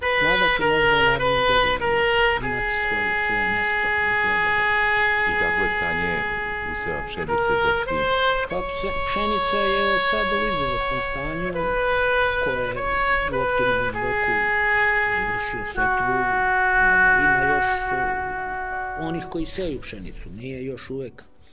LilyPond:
\new Staff \with { instrumentName = "oboe" } { \time 4/4 \tempo 4 = 99 b'4 ais'4 b'4 ais'4 | gis'1~ | gis'1 | ais'4 c''4 cis''2~ |
cis''2. b'4~ | b'4 cis''4 b'4 gis'4~ | gis'2 fis'2~ | fis'1 | }